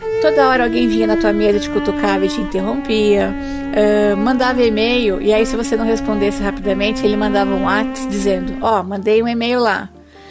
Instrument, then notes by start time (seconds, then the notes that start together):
viola
0.01 A4
0.53 E4
1.51 D4
2.55 C#4
5.34 C4
5.60 C#4
6.61 C4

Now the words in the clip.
Toda hora alguém vinha na tua mesa, te cutucava e te interrompia, uh, mandava e-mail, e aí se você não respondesse rapidamente, ele mandava um WhatsApp dizendo, ó, oh, mandei um e-mail lá.